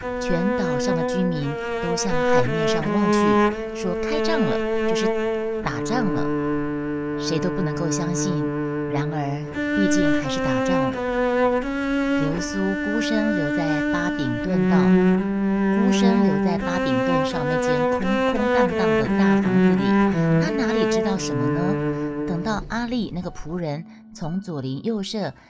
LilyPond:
\new Staff \with { instrumentName = "cello" } { \time 4/4 \tempo 4 = 85 b2 ais4 b8 a8 | gis4 a2. | d1~ | d4. d'4 c'4 b8~ |
b8 cis'4 d'2~ d'8~ | d'8 fis4 g2 c'8~ | c'8 b4 c'8 b8 a8 g8 fis8 | g8 e8 a4 d2 | }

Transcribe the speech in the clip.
全岛上的居民都向海面上望去，说开仗了，就是打仗了，谁都不能够相信。然而，毕竟还是打仗了。流苏孤身留在巴比顿道，孤身留在巴比顿上那间空空荡荡的大房子里，他哪里知道什么呢？等到阿丽那个仆人从左邻右舍